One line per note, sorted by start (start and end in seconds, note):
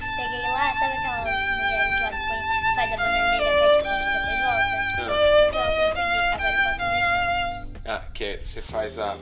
0.00 1.25 A5
1.25 2.10 G5
2.11 2.96 A5
2.97 3.38 F5
3.38 3.81 D5
3.84 5.08 G5
5.08 5.50 D5
5.51 5.94 D#5
5.95 6.38 F5
6.38 6.78 G5
6.78 7.63 F5